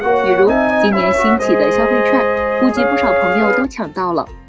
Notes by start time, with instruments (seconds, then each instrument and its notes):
0.00 tuba A#3, trombone F#4, horn C#5, trumpet F#5
0.45 tuba C4, trombone D#4, horn E5, trumpet G#5
0.69 horn D#5
0.92 tuba C#4, trombone E4, horn C#5, trumpet E5
1.17 trombone F#4
1.36 tuba G#3, trombone G#4, horn C5, trumpet D#5
2.73 tuba C#4, horn C#5, trumpet F5
3.40 horn B4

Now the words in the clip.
比如今年兴起的消费券，估计不少朋友都抢到了。